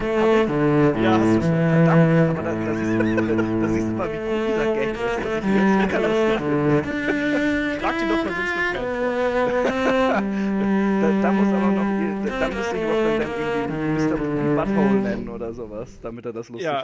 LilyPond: \new Staff \with { instrumentName = "cello" } { \time 4/4 \tempo 4 = 127 a4 d4 a,4 e4~ | e4 a,2.~ | a,8 a2 ais8 a8 g8~ | g8 a4 d4 d'4.~ |
d'8 e'4 f'4 b4.~ | b8 c'4 g2~ g8~ | g2 c'8 ais8 a4 | ais4 dis4 d4 g4 | }